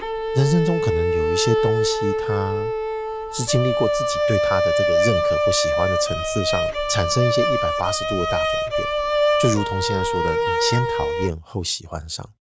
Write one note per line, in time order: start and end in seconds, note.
0.00 3.47 A4
3.47 6.06 D5
6.06 6.71 D#5
6.74 7.82 D5
7.83 8.70 D#5
8.70 9.55 D5
9.55 11.29 A#4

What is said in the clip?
人生中可能有一些东西，它。是经历过自己对他的这个认可或喜欢的层次上产生一些一百八十度的大转变，就如同现在说的，你先讨厌后喜欢上